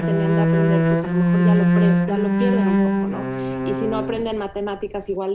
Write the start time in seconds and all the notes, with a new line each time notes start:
0.00 E3
1.04 F3
2.08 G3
3.11 C3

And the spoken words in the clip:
tenían de aprender, pues a lo mejor ya lo, ya lo pierden un poco, ¿no? Y si no aprenden matemáticas igual